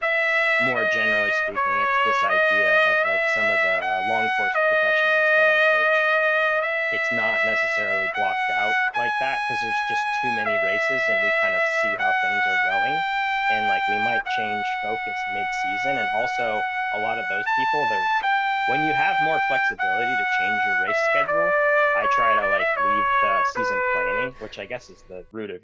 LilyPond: \new Staff \with { instrumentName = "trumpet" } { \time 4/4 \tempo 4 = 79 e''4 dis''4 cis''4 dis''4 | e''4 fis''4 dis''2~ | dis''8. e''2 fis''4 gis''16~ | gis''4.~ gis''16 e''2 fis''16~ |
fis''8. g''2 fis''4~ fis''16~ | fis''2. a''4 | g''2 fis''4. e''8 | d''4 cis''8 d''16 e''16 cis''4 b'4 | }